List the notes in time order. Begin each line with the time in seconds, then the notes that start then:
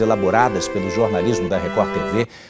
0.00 C4 E4 G4 C5
0.38 B3
0.75 A3 A4
1.17 F4
1.50 G3 G4 B4 E5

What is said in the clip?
elaboradas pelo jornalismo da Record TV